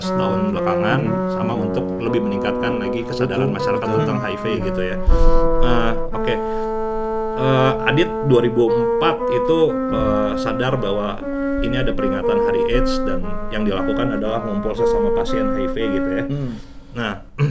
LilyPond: \new Staff \with { instrumentName = "bassoon" } { \time 4/4 \tempo 4 = 118 fis4 f4 fis4 fis,4 | b,2. b8 a8 | gis4 fis4 e2 | a1~ |
a4 ais4 b4 c'4~ | c'4 gis4 cis'4. c'8 | ais4 c'4 gis4 cis'4 | gis4 ais4 c'4 cis'4 | }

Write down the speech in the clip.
setahun belakangan sama untuk lebih meningkatkan lagi kesadaran Betul, masyarakat betul. tentang HIV gitu ya. Eh, Oke, Eh, Adit 2004 itu eh, sadar bahwa ini ada peringatan Hari AIDS dan yang dilakukan adalah ngumpul sesama pasien HIV gitu ya. Nah,